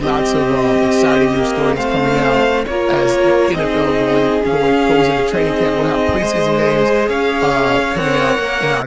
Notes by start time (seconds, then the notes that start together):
0.00 C4 G4 D#5
1.35 A#3
1.76 A3 C5 F5
2.66 A#3 F4 A#4 C#5
3.52 C4 D#4 G#4 D#5
4.42 C#4 F5
5.31 C4 D#4 D#5
6.19 G#3 G#4 C5
7.08 C#4 C#5 F5
7.94 C4 A#4 F#5
8.38 A#3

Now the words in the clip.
lots of um, exciting new stories coming out as NFL going going goes into training camp. We'll have preseason games uh, coming up in our